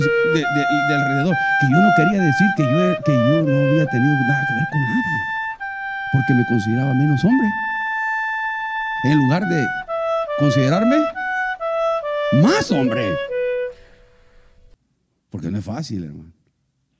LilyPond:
\new Staff \with { instrumentName = "clarinet" } { \time 4/4 \tempo 4 = 140 ais'4 f''2 g''4 | f''4 g''4 dis''4 d''4 | c''4 g''2 a''4~ | a''4 g''2.~ |
g''4 a''2.~ | a''2 fis''4 e''4 | d''4 e''4 fis''4 e''4 | d''4 cis''8 b'8 cis''4 b'4 | }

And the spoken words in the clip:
de, alrededor, que yo no quería decir que yo, que yo no había tenido nada que ver con nadie, porque me consideraba menos hombre. En lugar de considerarme más hombre. Porque no es fácil, hermano.